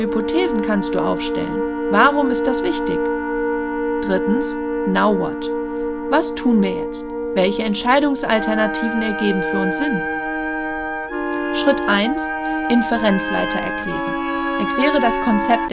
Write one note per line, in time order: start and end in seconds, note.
0.00 8.31 A#3
0.00 8.30 D4
0.00 12.92 A#4
0.00 8.32 F5
8.30 11.07 D#4
8.30 9.25 D#4
8.30 11.07 G5
9.25 10.17 D#3
10.17 11.09 D#4
11.07 12.02 D4
11.07 12.01 F4
11.07 11.99 G#5
12.01 13.85 D#4
12.01 12.94 D#4
12.01 12.90 G5
12.90 13.87 G#3
12.90 13.85 C5
12.90 14.75 G#5
13.85 15.68 C#4
13.85 14.77 E4
13.85 15.68 C#5
14.77 15.23 F#4
14.77 15.68 A5
15.26 15.68 E4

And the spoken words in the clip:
Hypothesen kannst du aufstellen? Warum ist das wichtig? Drittens, now what? Was tun wir jetzt? Welche Entscheidungsalternativen ergeben für uns Sinn? Schritt 1. Inferenzleiter erklären. Erkläre das Konzept